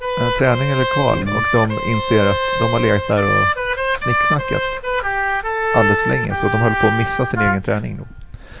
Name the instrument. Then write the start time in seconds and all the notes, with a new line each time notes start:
oboe
0.00 B4
0.43 C5
1.25 D5
1.69 C5
3.16 D5
3.55 B4
3.76 C5
4.00 D5
4.38 C5
4.83 B4
5.02 G4
5.43 A4
6.29 G4
7.35 F4